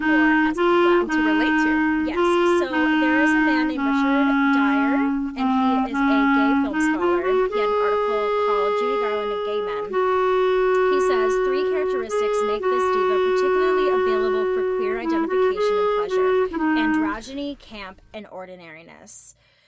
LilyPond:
\new Staff \with { instrumentName = "clarinet" } { \time 4/4 \tempo 4 = 112 dis'4 f'4 dis'2 | f'4 dis'2 cis'4~ | cis'2 c'4 cis'4~ | cis'8 dis'8 f'8 fis'8 gis'2~ |
gis'2~ gis'8 fis'4.~ | fis'2~ fis'8 gis'4 fis'8~ | fis'1 | e'8 fis'8 gis'4 fis'8. e'16 dis'4 | }